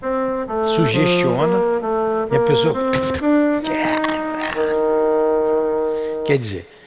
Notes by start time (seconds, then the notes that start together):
0.01 C4
0.47 A3
0.92 F3
1.37 A#3
1.81 A3
2.29 A#3
2.73 C4
3.20 D4
3.62 D#4
4.54 D#3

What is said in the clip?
sugestiona e a pessoa quer dizer,